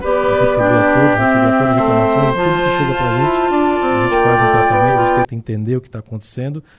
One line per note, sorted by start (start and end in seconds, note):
0.00 1.16 B3
0.00 0.59 G4
0.00 0.58 B4
0.00 1.15 D5
0.58 1.17 D4
0.58 1.74 G4
1.15 1.74 C4
1.15 2.35 C4
1.15 2.32 E5
1.76 2.33 A3
1.76 3.51 C5
2.33 2.91 F3
2.33 4.84 F4
2.33 4.10 A5
2.91 3.20 F4
3.21 3.49 E4
3.49 3.78 D4
3.49 5.25 D5
3.81 4.09 C4
4.09 4.37 A#3
4.09 5.25 G5
4.37 4.66 A3
4.70 5.25 B3
4.84 4.96 G4
4.96 5.25 F4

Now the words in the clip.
a receber a todos, receber a todas as reclamações e tudo que chega para a gente. A gente faz um tratamento, a gente tenta entender o que está acontecendo